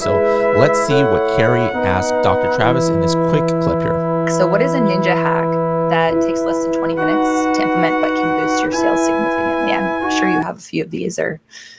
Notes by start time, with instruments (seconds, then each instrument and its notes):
0.00 tuba G#3, trombone E4, horn B4, trumpet E5
0.86 tuba A3, horn C#5, trumpet F#5
1.73 tuba B3, trombone D#4, horn B4
2.61 tuba E3, trombone E4, trumpet G#5
6.10 tuba E4
6.96 tuba D#4, trombone F#4, trumpet F#5
8.71 trombone E4, tuba E4, trumpet G#5
10.01 tuba D#4, trombone F#4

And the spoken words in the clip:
So let's see what Carrie asked Dr. Travis in this quick clip here. So, what is a ninja hack that takes less than 20 minutes to implement, but can boost your sales significantly. I'm sure you have a few of these, or